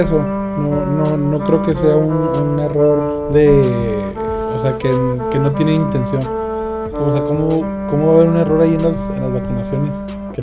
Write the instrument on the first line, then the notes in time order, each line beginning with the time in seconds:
bassoon
0.00 G3
0.69 F#3
1.38 G3
1.73 F3
2.07 E3
2.75 D3
3.44 G3
4.13 A3
4.79 B3
5.18 A3
5.52 G3
6.22 A3
6.90 D3
7.59 G3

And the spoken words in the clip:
eso. No, no, no creo que sea un, un error de. O sea, que, que no tiene intención. O sea, ¿cómo, ¿cómo va a haber un error ahí en las, en las vacunaciones? Que